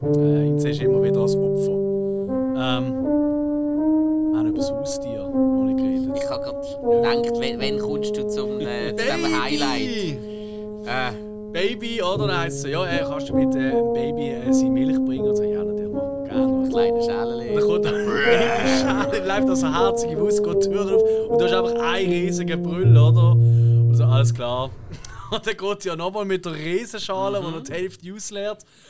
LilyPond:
\new Staff \with { instrumentName = "tuba" } { \time 4/4 \tempo 4 = 79 d4 g2 c'4 | d'4 dis'4 cis'4 c'4 | cis'4 ais4 gis2~ | gis1 |
cis4 cis'8 c'8 ais4 c'4 | gis4 cis'8 c'8 ais4 gis4 | ais8 c'8 cis'8 c'8 ais8 gis8 g8 a8 | ais4 f4 ais,2 | }